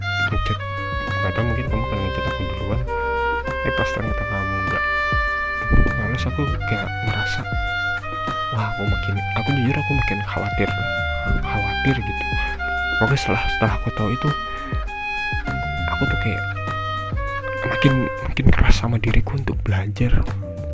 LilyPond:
\new Staff \with { instrumentName = "oboe" } { \time 4/4 \tempo 4 = 105 f''8 dis''8 cis''2 c''4~ | c''4 ais'4 c''4 d''4~ | d''2. dis''8 f''8 | fis''4 f''4 dis''4 f''4 |
g''4 gis''4 f''2 | g''4 gis''4 f''4 g''4 | dis''2 gis''4 f''4~ | f''4 dis''4 cis''8 c''4. | }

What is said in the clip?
ngechat nggak tahu mungkin kamu kan ngechat aku duluan. Eh pas ternyata kamu nggak lalu aku kayak ngerasa wah aku makin aku jujur aku makin khawatir khawatir gitu. Oke setelah setelah aku tahu itu aku tuh kayak makin makin keras sama diriku untuk belajar.